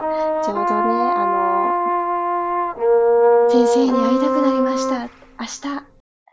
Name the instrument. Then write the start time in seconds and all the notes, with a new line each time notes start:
trombone
0.00 D#4
0.55 F4
2.76 A#3
3.89 C4